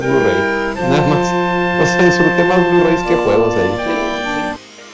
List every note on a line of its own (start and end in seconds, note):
0.00 0.77 G3
0.00 0.76 E4
0.00 0.75 A#4
0.00 0.75 G5
0.75 3.05 F3
0.75 3.80 F4
0.75 3.02 C5
0.75 3.78 A5
3.04 4.56 A#3
3.04 4.56 D5
3.78 4.19 E4
3.78 4.53 G5
4.21 4.56 D4